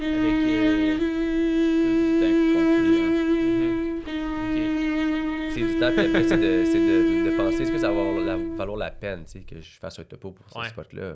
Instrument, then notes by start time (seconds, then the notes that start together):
viola
0.00 D#4
0.98 E4
4.06 D#4
5.59 E4